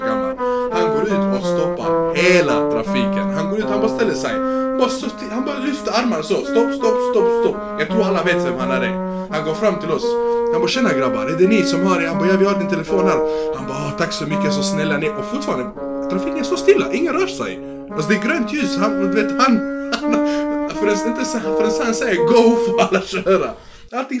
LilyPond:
\new Staff \with { instrumentName = "bassoon" } { \time 4/4 \tempo 4 = 84 c'8 b8 a8 g8 f8 e8 f8 d8 | g4 c4 c'4 gis4~ | gis4 cis'8 b8 ais8 gis8 fis8 f8 | fis4 gis4 ais4 c'4 |
cis'4 g4 dis4 gis4 | g4 gis4 cis2~ | cis4 gis4 cis'2 | d'4 dis'4 dis4 ais4 | }